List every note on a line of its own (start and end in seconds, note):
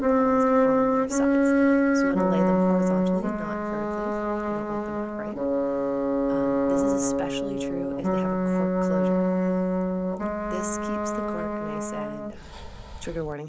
0.00 1.07 C4
1.09 2.14 C#4
2.14 3.21 F#3
3.21 5.34 G#3
5.34 8.02 C#3
8.03 10.17 F#3
10.18 12.32 G#3